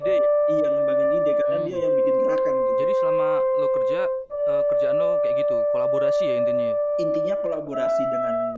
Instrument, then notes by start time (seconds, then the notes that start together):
horn
0.00 D5
1.72 C5
4.30 D5
7.71 E5